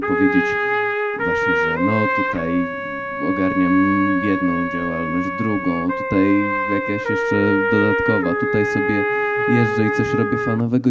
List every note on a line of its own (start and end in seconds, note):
0.02 1.19 G#4
1.19 1.75 A#4
1.75 2.34 C5
2.36 5.88 C#5
5.88 7.05 C5
7.05 8.22 A#4
8.22 10.58 G#4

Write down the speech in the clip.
powiedzieć właśnie, że no tutaj ogarniam jedną działalność, drugą, tutaj jakaś jeszcze dodatkowa, tutaj sobie jeżdżę i coś robię fanowego